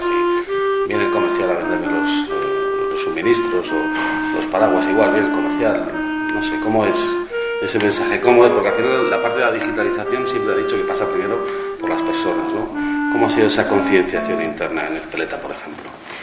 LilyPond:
\new Staff \with { instrumentName = "clarinet" } { \time 4/4 \tempo 4 = 132 f'4 g'4 f'4. dis'8 | d'4 g'2 f'4 | dis'2 d'2~ | d'4 dis'2 f'4 |
ais'4 dis'8 f'8 g'8 gis'8 ais'4~ | ais'4 dis'8 f'8 g'2~ | g'2 e'2 | d'2 cis'4 a4 | }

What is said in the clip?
Si viene el comercial a venderme los, los suministros o los paraguas, igual viene el comercial, no sé, ¿cómo es ese mensaje? ¿Cómo es? Porque al final la parte de la digitalización siempre ha dicho que pasa primero por las personas, ¿no? ¿Cómo ha sido esa concienciación interna en Espeleta, por ejemplo?